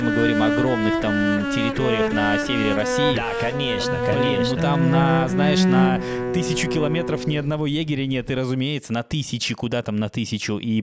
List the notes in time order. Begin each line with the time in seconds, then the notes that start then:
0.00 D4
0.67 E4
1.05 D4
1.40 C#4
1.78 A3
2.11 D4
2.46 C#4
2.79 B3
3.17 A#3
3.51 B3
4.57 E3
5.28 F#3
5.96 B2